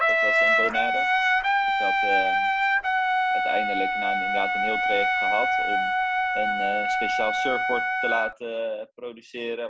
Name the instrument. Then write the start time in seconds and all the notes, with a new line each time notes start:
trumpet
0.00 E5
0.73 F#5
1.43 G5
2.83 F#5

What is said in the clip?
Dat was in Bonaire. Ik had uh, uiteindelijk nou, inderdaad een heel traject gehad om een uh, speciaal surfboard te laten produceren,